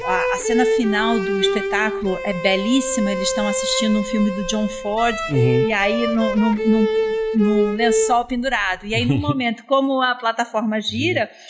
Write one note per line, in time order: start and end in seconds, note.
0.00 0.40 B4
0.43 0.82 A4
0.82 2.03 G4
2.05 4.96 C5
4.96 5.33 E5
5.33 5.73 A4
5.77 6.17 D5
6.18 6.36 C5
6.36 6.56 A#4
6.57 7.37 A4
7.37 7.78 G#4
7.78 8.18 A4